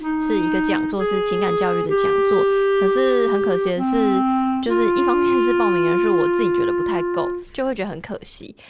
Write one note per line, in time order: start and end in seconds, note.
0.00 0.92 D#4
0.96 1.88 G#4
1.88 3.72 G4
3.75 4.66 C4
4.66 7.43 F4